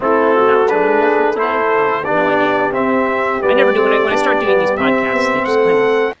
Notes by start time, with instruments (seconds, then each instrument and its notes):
0.00 tuba A3, trombone C4, horn E4, trumpet A4
0.35 horn F#4
0.68 trombone D4, horn G#4, trumpet B4
1.34 trombone E4, horn A4, trumpet C5
2.04 tuba B3, trombone D4, horn G4, trumpet D5
2.72 trombone C4, tuba C4, trumpet E5
3.41 tuba G3, trombone B3, trumpet D5
3.74 tuba A3, trombone C4
4.09 tuba B3, trombone D4
4.43 tuba G3, trombone B3
4.76 trombone C4, tuba C4, trumpet E5
5.12 tuba B3
5.44 tuba A3, horn A4, trumpet F#5